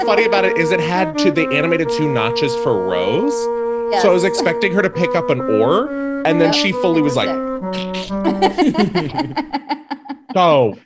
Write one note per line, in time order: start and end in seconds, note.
0.00 0.91 A#3
0.93 1.13 D#4
1.13 1.35 D4
1.35 1.80 C4
1.83 4.90 A#3
4.92 5.36 B3
5.36 5.81 C4
5.83 6.26 C#4
6.26 6.70 D4
6.70 7.15 B3
7.19 7.60 C4
7.60 8.06 F#3
8.08 8.53 G3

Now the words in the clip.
funny about it is it had to they animated two notches for Rose. Yes. So I was expecting her to pick up an oar, and then Yep, she fully it's was like, stick. so